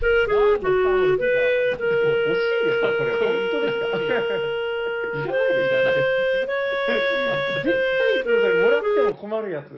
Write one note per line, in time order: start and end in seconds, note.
0.02 0.27 A#4
0.27 0.56 G#4
0.61 1.18 F#4
1.18 1.76 B4
1.78 5.29 A#4
5.29 6.47 C5
6.47 7.64 C#5
7.64 8.23 C5
8.25 8.81 A#4
8.81 9.10 G#4